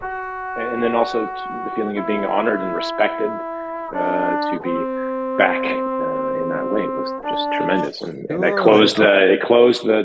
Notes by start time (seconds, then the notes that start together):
0.01 F#4
1.96 E4
3.93 D4
4.62 C4
7.23 D4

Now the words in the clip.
and then also to the feeling of being honored and respected uh, to be back uh, in that way was just tremendous and, and that closed the it closed the,